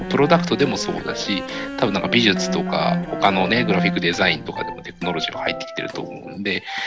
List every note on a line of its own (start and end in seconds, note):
0.00 0.22 F#3
0.22 0.48 F3
0.50 0.72 F#3
0.72 0.98 G#3
0.99 1.25 A#3
1.25 1.50 C4
1.50 2.01 C#4
2.02 2.78 F#3
2.78 3.03 F3
3.04 3.30 D#3
3.32 3.54 C3
3.54 4.05 F3
4.06 4.57 A#2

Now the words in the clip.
プロダクトでもそうだし、多分なんか美術とか他のね、グラフィックデザインとかでもテクノロジーは入ってきてると思うんで、